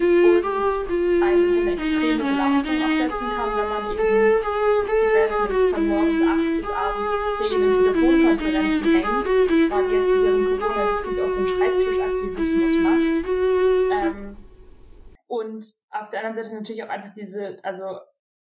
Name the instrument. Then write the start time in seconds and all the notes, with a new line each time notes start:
viola
0.00 F4
0.42 G4
0.89 F4
1.77 D#4
2.19 C#4
2.64 D#4
3.09 G#4
3.98 A4
4.42 G#4
4.87 A4
5.29 G#4
5.50 F#4
5.76 E4
6.63 G#4
7.50 F#4
7.94 E4
8.38 D#4
8.84 E4
9.03 G#4
9.25 F#4
9.49 E4
9.70 F#4
10.60 G#4
11.03 F#4
12.37 E4
13.24 F#4
14.01 E4